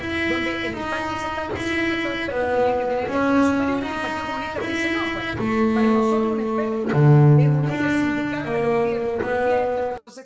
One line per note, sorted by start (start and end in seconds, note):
0.00 0.73 E4
0.73 1.50 D#4
1.56 2.30 E4
2.30 3.07 B3
3.07 3.81 C#4
3.81 4.58 D#4
4.60 5.37 E4
5.38 6.92 A3
6.92 7.69 D3
7.69 8.44 D4
8.44 9.21 A#3
9.22 9.98 B3